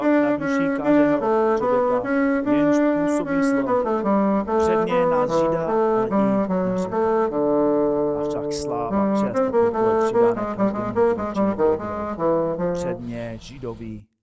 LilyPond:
\new Staff \with { instrumentName = "bassoon" } { \time 4/4 \tempo 4 = 148 d'4 cis'4 d'4 a4 | b4 cis'4 d'2 | cis'4 b8 a8 g4 a4 | b4 e4 a4 g4 |
fis4 a4 d2~ | d2 g4 c'8 ais8 | a4 ais8 gis8 g8 gis8 ais8 gis8 | g8 dis8 gis4 e4 f4 | }